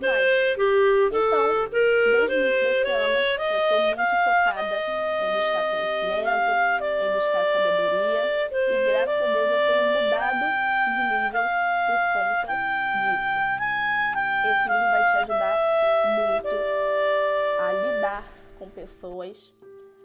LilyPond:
\new Staff \with { instrumentName = "clarinet" } { \time 4/4 \tempo 4 = 106 c''4 g'4 a'4 ais'4 | c''4 cis''4 dis''4 f''4 | dis''2. f''4 | d''2. c''4 |
d''2 g''2 | f''2 g''2 | gis''4 g''4 f''4 e''4~ | e''4 d''2. | }